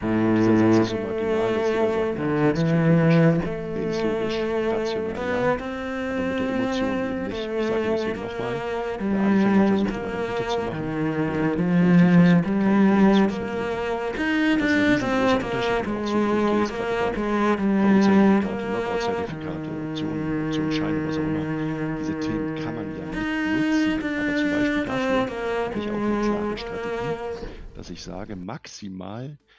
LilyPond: \new Staff \with { instrumentName = "cello" } { \time 4/4 \tempo 4 = 70 a,4 a4. d8 e4 | a2 b8 c'4.~ | c'8 a4 ais4 g4 ais8~ | ais8 dis4 f4 g4 ais8~ |
ais8 dis'8 d'8 c'8 ais8 gis4 ais8 | gis8 g4 ais4 dis4.~ | dis2. dis'4 | d'4 c'8 ais8 gis4 ais4 | }